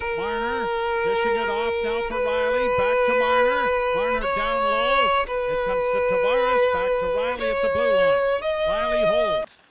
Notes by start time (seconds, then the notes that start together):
0.00 A#4
2.10 B4
4.21 C#5
5.27 B4
7.39 C#5
8.41 D#5